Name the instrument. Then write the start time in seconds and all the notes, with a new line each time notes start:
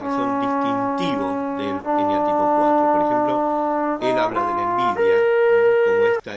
trombone
0.00 C#4
1.84 D4
4.00 D#4
4.34 F4
4.95 A#4